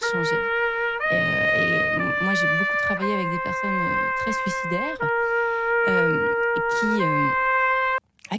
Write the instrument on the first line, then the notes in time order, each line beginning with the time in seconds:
trumpet
0.01 A#4
0.99 D#5
1.98 D5
3.00 C5
4.99 A#4
6.99 C5